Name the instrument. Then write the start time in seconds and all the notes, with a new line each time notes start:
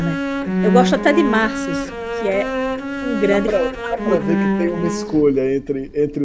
cello
0.00 C#4
0.45 F#3
0.95 G#3
1.41 C#4
1.88 A#3
2.32 C4
2.78 C#4
3.50 C4
3.74 A#3
3.97 G#3
4.20 G3
4.67 G#3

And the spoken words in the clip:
né? Eu gosto até de Márcios, que é um grande. Dá para ver que tem uma escolha entre, entre